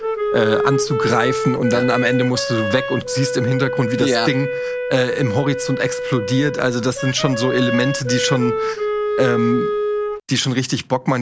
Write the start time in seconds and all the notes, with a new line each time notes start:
0.00 A4
0.16 G#4
0.87 A4
1.60 B4
2.33 C#5
3.03 B4
6.95 C#5
7.17 D#5
7.31 C#5
8.05 B4
8.39 A4
8.75 G#4